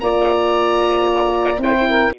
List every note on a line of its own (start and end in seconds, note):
0.00 1.58 A#3
0.00 1.59 F4
0.00 1.61 D5
0.00 1.61 A#5
1.58 2.11 C4
1.58 2.12 E4
1.58 1.88 C5
1.58 2.13 G5
1.88 2.13 A#4